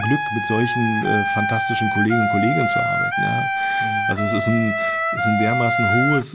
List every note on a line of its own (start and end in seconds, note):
0.00 1.03 G#5
1.04 2.07 G5
2.09 3.11 F5
3.11 4.14 G5
4.16 5.16 E5
5.16 6.20 F5